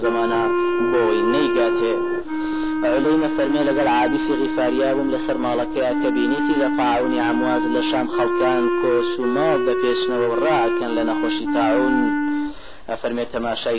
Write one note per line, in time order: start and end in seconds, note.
0.00 2.22 F4
2.24 5.85 D#4
5.88 6.98 D4
6.98 8.09 D#4
8.09 9.18 F4
9.18 10.29 F#4
10.29 10.84 F4
10.84 11.40 D#4
11.41 12.53 D4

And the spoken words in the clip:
زمانە بۆی نەیگاتێ علەیمە فەرمێ لەگەڵ عابیسی غیفاریا بووم لەسەر ماڵەکەیە کە بینیتی لە تاعونی عمواز لە شام خەڵکان کۆس و ماڵ دەپێشنەوە و ڕاکەن لە نەخۆشی تاعون. أفرمي تماشاي